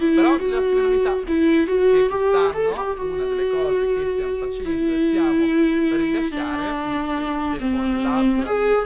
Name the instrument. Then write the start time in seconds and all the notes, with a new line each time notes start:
viola
0.00 E4
0.39 F#4
1.28 E4
1.67 F#4
2.09 G4
2.54 A4
2.77 G4
2.97 F#4
4.64 E4
6.31 D4
7.60 C4
8.45 G#4